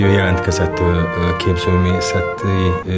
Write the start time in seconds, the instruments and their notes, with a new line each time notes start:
0.00 tuba A#3, trombone D4, horn F4, trumpet A#4
0.45 tuba D#3, trombone D#4, horn G4
0.69 horn A4, trumpet C5
0.91 tuba A#3, trombone F4, horn A#4, trumpet D5
1.39 tuba F3, horn A4, trumpet C5
1.88 tuba A3, horn C5, trumpet F5
2.37 tuba A#3, horn A#4, trumpet C#5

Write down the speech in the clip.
ő jelentkezett képzőművészeti